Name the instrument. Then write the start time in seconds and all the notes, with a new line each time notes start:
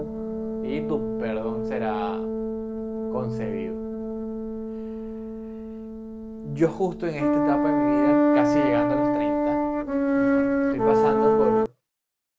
bassoon
0.00 A3
7.17 D4
9.85 C#4
10.77 A3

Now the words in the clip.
Y tu perdón será concedido. Yo justo en esta etapa de mi vida, casi llegando a los 30, Ajá. estoy pasando por